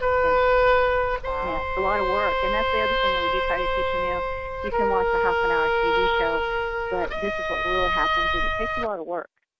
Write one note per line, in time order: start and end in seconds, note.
0.00 1.18 B4
1.23 4.72 C5
4.72 7.07 A#4
7.10 8.86 D#5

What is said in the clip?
Yeah. Wow. Yeah, it's a lot of work, and that's the other thing that we do try to teach them. You know, you can watch a half an hour TV show, but this is what really happens, and it takes a lot of work.